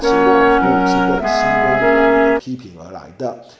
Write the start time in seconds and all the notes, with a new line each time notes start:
0.00 A#3 C#4 C#5 F#5
0.60 F#3 A#4
1.18 G#3 B3 G#4 E5
1.79 A#3 C#4